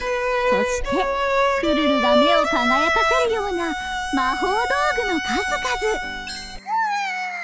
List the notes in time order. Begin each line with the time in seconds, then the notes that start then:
0.00 B4
0.84 C#5
1.63 D5
2.44 E5
3.29 F#5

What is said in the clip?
ド、そしてクルルが目を輝かせるような魔法道具の数々。